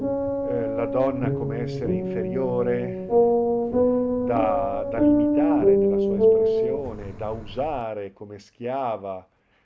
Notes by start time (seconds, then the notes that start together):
0.00 C#4
1.22 C#3
1.86 F#3
3.09 A#3
3.72 B3
4.35 C#4
4.97 D4
5.60 G3
6.18 A3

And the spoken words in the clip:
eh, la donna come essere inferiore, da, da limitare nella sua espressione, da usare come schiava,